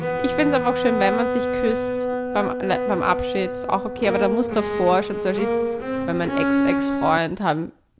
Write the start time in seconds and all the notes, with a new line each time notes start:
0.00 B3
4.05 A#3
4.51 G#3
5.38 A#3
5.80 C4
6.26 C#4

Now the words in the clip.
Ich finde es aber auch schön, wenn man sich küsst beim, beim Abschied, ist auch okay, aber da muss davor schon zum Beispiel bei meinem Ex-Ex-Freund haben